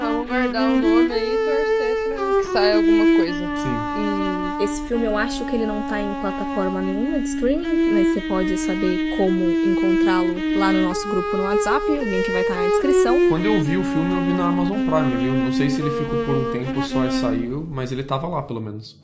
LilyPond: \new Staff \with { instrumentName = "viola" } { \time 4/4 \tempo 4 = 110 d'8 b8 c'8 e'8 a'2 | g'8 fis'8 e'4 d'2~ | d'4 cis'2.~ | cis'2 e'4 dis'4~ |
dis'4 e'2 dis'4 | gis'2 ais'4 gis'8 fis'8 | f'8 dis'8 cis'2 c'4~ | c'4 ais4. c'16 cis'16 c'4 | }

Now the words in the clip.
Vamos guardar o nome aí e torcer pra que saia alguma coisa. Sim. E esse filme eu acho que ele não tá em plataforma nenhuma de streaming, mas você pode saber como encontrá-lo lá no nosso grupo no WhatsApp, o link vai estar na descrição. Quando eu vi o filme, eu vi na Amazon Prime, viu? Não sei se ele ficou por um tempo só e saiu, mas ele tava lá, pelo menos.